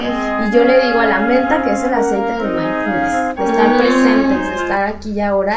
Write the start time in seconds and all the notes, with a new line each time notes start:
0.00 G#3 C4 G#4 D#5
0.50 C#4 F5
0.96 C#3
1.44 C4
1.92 A#3 A#4 F#5
2.15 F5
2.37 C4 D#4 D#5
2.62 G#4
2.85 C#4 F5
3.10 C4
3.36 A#3 C#4 C#5 G5
3.56 D#4
3.82 G#3 F4 G#5
4.27 D#4 C5
4.54 F4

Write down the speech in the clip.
Y yo le digo a la menta que es el aceite del mindfulness, de estar mm. presentes, de estar aquí y ahora.